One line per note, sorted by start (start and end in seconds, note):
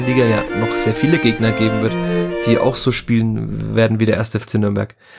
0.00 0.46 C4
0.00 0.47 D#4
0.00 0.47 C5
0.00 0.47 A5
0.47 0.92 D4
0.47 0.92 F4
0.47 1.39 A#4
0.47 0.94 F5
0.92 1.37 D#4
0.92 1.38 D#4
0.92 1.39 G5
1.39 1.85 A3
1.39 1.87 C4
1.39 1.85 C5
1.39 1.85 F5
1.85 2.30 F3
1.85 2.80 F4
1.85 2.07 A#4
1.85 2.31 D#5
2.07 2.28 A4
2.28 2.77 A#3
2.28 2.74 A#4
2.28 2.77 D5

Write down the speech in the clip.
Liga ja noch sehr viele Gegner geben wird, die auch so spielen werden wie der erste FC Nürnberg.